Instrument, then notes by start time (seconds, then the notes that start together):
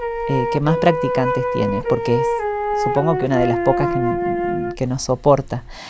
flute
0.00 A#4
0.64 B4
1.84 A#4
2.39 G#4
2.96 F#4
3.30 F4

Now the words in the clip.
eh, que más practicantes tiene, porque es supongo que una de las pocas que, nos soporta.